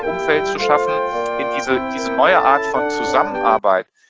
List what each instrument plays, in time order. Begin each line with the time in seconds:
0.00 tuba A#3, trombone E4, horn G4, trumpet G5
0.33 tuba G3
0.56 tuba A3, trombone F4, horn C5, trumpet F5
0.87 trumpet G5
1.12 tuba A#3, horn D5
1.67 tuba C4, trombone E4, horn C5
1.95 horn A#4
2.20 tuba C#4, horn A4, trumpet A5
2.74 trombone D4, tuba D4, trumpet F#5
3.05 tuba C#4
3.30 tuba B3, horn G4, trumpet G5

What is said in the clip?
Umfeld zu schaffen, in diese, diese neue Art von Zusammenarbeit,